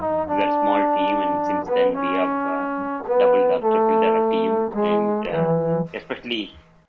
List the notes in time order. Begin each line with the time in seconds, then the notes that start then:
0.00 D#4
0.27 D4
1.68 B3
1.92 C#4
3.07 B3
3.60 A3
4.73 G#3
5.30 E3